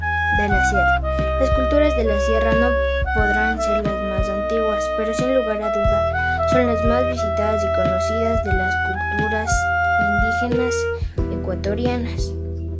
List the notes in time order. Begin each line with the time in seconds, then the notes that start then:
0.00 G#5
0.48 F#5
0.72 F5
1.02 D#5
2.03 C#5
3.04 F#5
3.56 E5
3.82 D#5
5.61 E5
6.12 F#5
6.38 E5
6.62 D#5
7.16 E5
8.44 F#5
8.94 G#5
9.45 F5
10.47 A#4